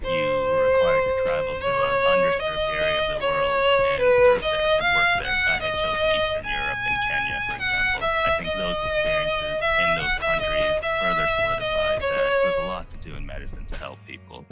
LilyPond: \new Staff \with { instrumentName = "violin" } { \time 4/4 \tempo 4 = 150 c''1 | cis''2 dis''2 | cis''2 b'4 dis''4 | f''4 fis''4 dis''2 |
gis''2. fis''4 | e''4 dis''2. | e''4 fis''8 e''8 dis''4 e''4~ | e''4 dis''4 cis''2 | }